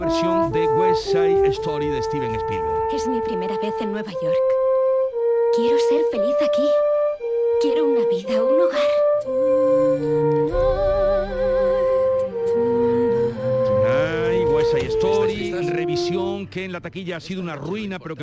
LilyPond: \new Staff \with { instrumentName = "horn" } { \time 4/4 \tempo 4 = 117 e'4 a'4 g'4 a'4~ | a'1 | c''2 ais'2 | d''2 ais'2 |
c''4 d''4 c''4. ais'8~ | ais'8 c''8 d''4 c''2 | ais'2 c''4. ais'8~ | ais'4 a'4 f'2 | }